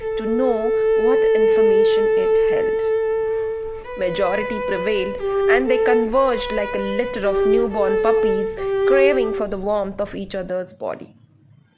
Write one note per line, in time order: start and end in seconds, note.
0.00 3.83 A4
3.84 5.19 B4
5.19 5.64 G4
5.64 6.09 A4
6.12 7.22 B4
7.22 7.67 G4
7.70 8.57 A4
8.57 9.47 G4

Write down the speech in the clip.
to know what information it held. Majority prevailed, and they converged like a litter of newborn puppies craving for the warmth of each other's body.